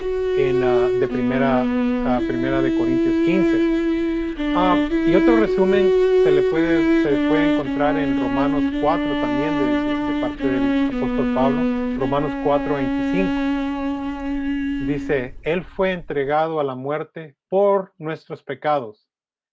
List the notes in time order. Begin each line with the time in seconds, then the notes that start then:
0.00 F#4
1.09 B3
2.18 E4
4.37 D4
4.90 E4
5.44 F#4
6.54 E4
7.08 D4
7.64 C#4
8.72 D4
10.39 C#4
10.91 B3
12.00 C#4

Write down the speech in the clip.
en, uh, de primera, uh, primera de Corintios 15. Ah, y otro resumen se le puede, se puede encontrar en Romanos 4 también de, de, parte del apóstol Pablo, Romanos 4, 25. Dice, Él fue entregado a la muerte por nuestros pecados